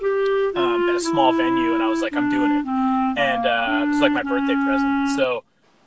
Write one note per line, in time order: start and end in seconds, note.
0.00 0.53 G4
0.53 1.01 F4
1.01 2.07 E4
2.11 2.63 D4
2.63 3.15 C4
3.15 3.67 A#3
3.67 4.20 D4
4.22 5.24 C#4